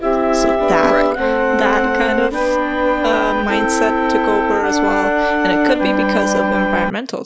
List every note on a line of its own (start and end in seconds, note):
0.00 0.59 C4
0.00 0.58 E4
0.00 1.15 G4
0.00 1.13 E5
0.59 1.16 B3
0.59 1.15 D4
1.13 2.30 A3
1.13 2.31 C4
1.13 2.32 C5
1.13 2.29 F#5
2.30 3.45 B3
2.30 3.46 D4
2.30 3.45 B4
2.30 4.61 G5
3.45 4.60 C4
3.45 4.63 E4
3.45 5.75 A4
4.60 5.75 D4
4.60 6.90 D4
4.60 5.77 F#5
5.76 6.90 G3
5.76 6.90 B4
5.76 6.90 G5